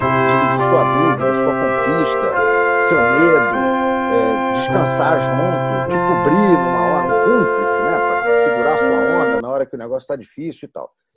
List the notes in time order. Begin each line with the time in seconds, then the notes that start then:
0.00 C3 E4 G4 C5
0.58 F4 D5
1.17 C4 G4 C5 E5
1.76 A#3
2.31 A3 F4 F5
2.93 A#3 D5
3.52 C4 C5 G5
4.67 C3 E4
5.86 F3 F4 A5
7.07 A3 F5
8.22 A#3 A#4 D5
8.80 C4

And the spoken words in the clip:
dividir sua dúvida, sua conquista, seu medo, é, descansar junto, te cobrir numa hora, um cúmplice, né, para segurar sua onda na hora que o negócio está difícil e tal.